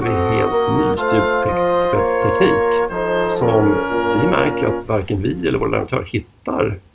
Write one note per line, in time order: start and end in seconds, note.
0.00 0.50 C4
0.00 0.96 F#4
0.00 0.51 A4
0.00 0.97 D#5
0.50 0.96 A#3
0.50 0.98 A#4
0.96 1.44 A3
0.96 2.90 F4
0.96 2.41 C5
0.96 1.45 F5
1.47 1.92 F3
1.47 1.96 D#5
1.92 2.89 A#3
1.92 2.88 C#5
2.41 2.90 A#4
2.88 3.86 F3
2.88 3.39 D#4
2.88 3.88 A4
2.88 3.37 C5
3.40 4.85 C#4
3.40 4.86 A#4
3.88 4.84 A#2
3.88 4.86 F4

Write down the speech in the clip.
vi helt ny spjutspetsteknik som vi märker att varken vi eller våra leverantörer hittar